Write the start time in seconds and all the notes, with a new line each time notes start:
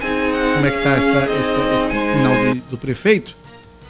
0.00 C4 D#4 G#4 G#5
0.32 F#5
0.63 C#4 F5
1.26 C4 D#4 D#5
1.89 G#3 C5 G#5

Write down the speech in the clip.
como é que está essa, essa, esse, esse sinal de, do prefeito.